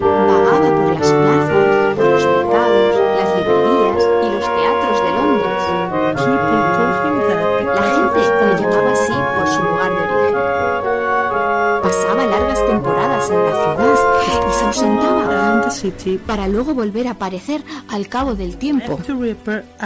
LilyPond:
<<
  \new Staff \with { instrumentName = "clarinet" } { \time 4/4 \tempo 4 = 122 g'2 a'4 ais'4 | c''4 d''4 dis''2 | cis''1 | dis''8 f''2 dis''4 f''8~ |
f''8 g''4 gis''2~ gis''8~ | gis''4 f''4 fis''4 f''4 | dis''2 cis''4 dis''4 | f''4 cis''4 dis''4 f''4 | }
  \new Staff \with { instrumentName = "saxophone" } { \time 4/4 d'4 g'4 fis'4 g'4 | f'2 g'4 f'4~ | f'4 ais'2. | c''8 cis''2~ cis''8 c''8 cis''8~ |
cis''4. c''4 cis''4.~ | cis''8 c''8 cis''2.~ | cis''4. c''8 gis'4 c''8 ais'8 | c''4 ais'4 gis'2 | }
  \new Staff \with { instrumentName = "trombone" } { \time 4/4 ais2 d'2 | c'4 ais2 c'4 | ais4 f'2 fis'4~ | fis'8 gis'2.~ gis'8~ |
gis'8 ais'4 dis'4 f'8 fis'8 gis'8~ | gis'2 fis'4 gis'4 | ais'4 gis'8. fis'16 f'4 gis'8 fis'8 | f'2 dis'4 cis'4 | }
  \new Staff \with { instrumentName = "tuba" } { \time 4/4 g4 dis4 d4 g4 | a4 ais4 g4 a4 | ais2~ ais8 gis8 fis8 f8 | dis8 cis8 dis8 f8 fis8 gis4 cis'8 |
c'8 ais4 gis4 cis8 dis8 f8 | fis8 gis8 cis'8 b8 ais4 gis4 | fis4 gis4 cis4 gis4 | a4 ais4 c'4 cis'4 | }
>>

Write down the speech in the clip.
vagaba por las plazas, por los mercados, las librerías y los teatros de Londres. La gente le llamaba así por su lugar de origen. Pasaba largas temporadas en la ciudad y se ausentaba para luego volver a aparecer al cabo del tiempo.